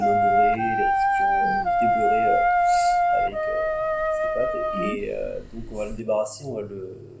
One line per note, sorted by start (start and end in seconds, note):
0.00 0.56 F5
0.57 1.64 G5
1.64 3.30 F5
3.31 4.98 D#5